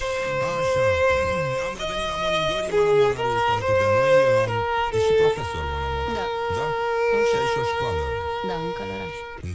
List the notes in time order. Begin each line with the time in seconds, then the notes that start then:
0.00 C5
1.79 D#5
2.71 G#4
3.16 A#4
3.61 C5
4.47 A#4
4.91 A4
5.35 A#4